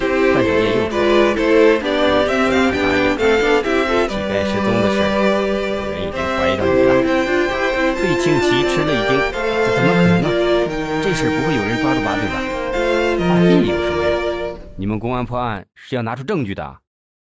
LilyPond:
<<
  \new Staff \with { instrumentName = "violin" } { \time 4/4 \tempo 4 = 132 c''2 d''4 c''4 | d''4 e''8 f''8 g''4 f''4 | e''4 d''2.~ | d''4. e''4 c''4 g''8~ |
g''4. a''2 g''8~ | g''8 f''2 d''4 g''8~ | g''1 | f''4 dis''4 d''2 | }
  \new Staff \with { instrumentName = "violin" } { \time 4/4 g'4 a'4 b'4 a'4 | g'2. a'4 | g'8 a'8 b'2.~ | b'4. c''4 g'4 c''8~ |
c''2~ c''8 d''4.~ | d''8 c''2 ais'4.~ | ais'2. c''4~ | c''4 ais'8 a'8 ais'2 | }
  \new Staff \with { instrumentName = "viola" } { \time 4/4 e'2 f'4 e'4 | d'4 c'4 d'4 c'8 d'8 | e'8 f'8 g'2.~ | g'2~ g'8 e'4. |
f'8 g'8 e'8 f'2 g'8~ | g'8 a'2 f'4 dis'8~ | dis'1 | f'1 | }
  \new Staff \with { instrumentName = "cello" } { \time 4/4 c'4 a4 gis4 a4 | b4 c'4 b4 a8 b8 | c'4 g2.~ | g4. c'4 c4 c'8 |
d'8 e'8 c'8 f'8 e'8 d'8 c'8 ais8~ | ais8 a4 f4 ais4 dis8~ | dis4. dis'4 d'8 c'8 ais8 | a4 f4 ais2 | }
>>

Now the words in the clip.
范守业又说：“你不要太大意了啊！乞丐失踪的事，有人已经怀疑到你了。”费庆奇吃了一惊：“怎怎怎么可能啊？这事不会有人抓住把柄的，怀疑有什么用？你们公安破案是要拿出证据的。”